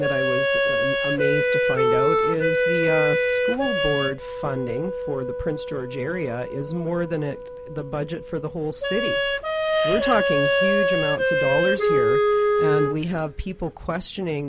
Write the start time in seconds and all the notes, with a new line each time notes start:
0.00 C#5
1.18 B4
1.76 A4
2.39 B4
3.58 C#5
4.13 B4
8.81 C#5
9.42 D#5
10.00 C#5
11.18 C5
11.78 G#4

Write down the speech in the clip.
that I was um, amazed to find out is the uh, school board funding for the Prince George area is more than it, the budget for the whole city. We're talking huge amounts of dollars here, and we have people questioning